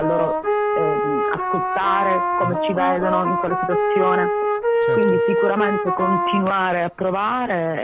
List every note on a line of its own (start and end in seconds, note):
0.00 0.43 D#4
0.43 1.36 G#4
1.36 1.82 F#4
1.83 2.52 F4
2.52 2.75 D#4
2.75 2.98 C#4
3.00 3.23 D#4
3.23 3.47 F4
3.49 3.70 F#4
3.70 4.62 G#4
4.62 5.54 A#4
5.55 5.86 G#4
5.86 5.98 F#4
5.99 6.45 F4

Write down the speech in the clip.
a loro eh, ascoltare, come ci vedono in quella situazione. Certo. Quindi sicuramente continuare a provare